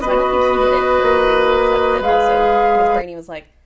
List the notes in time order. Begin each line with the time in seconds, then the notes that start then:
0.00 B3 B4 D#5
0.06 F#4
1.02 A#3
2.00 G#3 G#4 F5